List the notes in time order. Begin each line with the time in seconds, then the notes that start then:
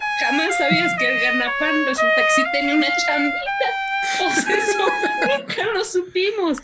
0.00 G#5
0.49 F5
0.97 D#5
1.46 C#5
1.97 D#5
2.45 F5
3.45 G5
4.45 G#5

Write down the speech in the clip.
Jamás sabías que el ganapán resulta que sí tenía una chambita. Sea, eso nunca lo supimos.